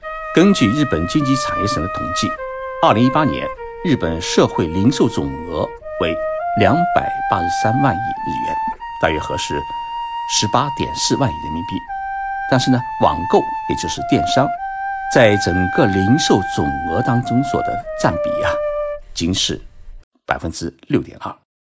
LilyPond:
\new Staff \with { instrumentName = "flute" } { \time 4/4 \tempo 4 = 101 dis''2 d''4 dis''4 | c''2 ais'2~ | ais'4.~ ais'16 dis''4 f''4 g''16~ | g''4.~ g''16 a''4 ais''4~ ais''16~ |
ais''1 | g''4. a''2 f''8~ | f''8 g''2.~ g''8~ | g''4 f''4 dis''8 d''4. | }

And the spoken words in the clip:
根据日本经济产业省的统计，二零一八年日本社会零售总额为两百八十三万亿日元，大约合适十八点四万亿人民币。但是呢，网购也就是电商，在整个零售总额当中所的占比啊，仅是百分之六点二，